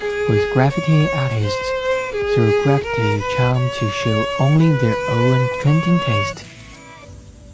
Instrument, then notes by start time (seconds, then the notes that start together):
violin
0.00 G#4
0.69 C#5
1.42 C5
2.12 G#4
2.82 A#4
3.18 B4
3.54 C#5
4.58 B4
5.66 C#5